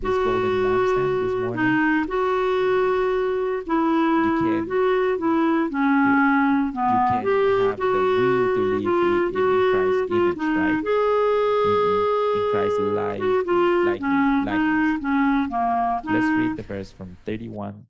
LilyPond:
\new Staff \with { instrumentName = "clarinet" } { \time 4/4 \tempo 4 = 116 fis'2. dis'4 | fis'2. e'4~ | e'4 fis'4 e'4 cis'4~ | cis'4 b4 g'4 fis'4~ |
fis'4 f'4 fis'4. f'8 | dis'4 gis'2.~ | gis'4. fis'8 f'4 cis'4 | dis'4 cis'4 ais4 dis'4 | }